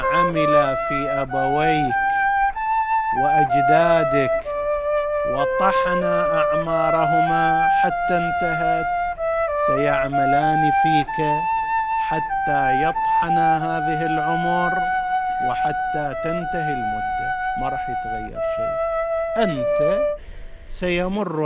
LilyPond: \new Staff \with { instrumentName = "flute" } { \time 4/4 \tempo 4 = 95 c''8 d''8 e''4 fis''4 g''4 | a''4 g''8 f''8 e''4 d''4~ | d''8 c''4 d''4 e''8 f''8 g''8~ | g''8 f''2 e''8 d''8 e''8 |
f''8 g''4 a''2 g''8~ | g''8 a''8 g''8 fis''2~ fis''8~ | fis''4. e''8 fis''2~ | fis''4 e''2 d''4 | }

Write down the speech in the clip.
عمل في أبويك وأجدادك وطحنا أعمارهما حتى انتهت سيعملان فيك حتى يطحنا هذه العمر وحتى تنتهي المدة. ما راح يتغير شيء. أنت سيمر